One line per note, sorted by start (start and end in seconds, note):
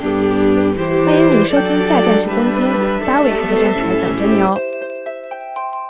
0.00 0.76 G2
0.00 0.75 B3
0.00 0.75 D4
0.00 0.76 G4
0.75 1.50 E3
0.75 1.50 E4
0.75 1.49 G4
0.75 1.49 C5
1.49 2.24 F#3
1.49 3.38 D4
1.49 2.24 A4
1.49 2.24 D5
2.24 2.99 G3
2.24 3.01 B4
2.24 4.49 E5
3.01 3.73 A3
3.01 4.13 A4
3.38 3.74 B3
3.73 4.48 A2
3.73 4.49 C#4
4.15 4.49 G4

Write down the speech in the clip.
欢迎你收听，下站是东京，八尾还在站台等着你哦。